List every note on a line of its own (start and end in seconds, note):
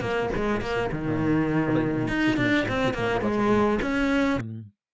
0.00 0.29 A#3
0.35 0.61 G#3
0.61 0.90 A#3
0.91 2.07 D#3
2.07 2.36 D#4
2.36 2.66 D4
2.68 2.93 C4
2.93 3.21 A#3
3.21 3.79 G#3
3.82 4.40 C#4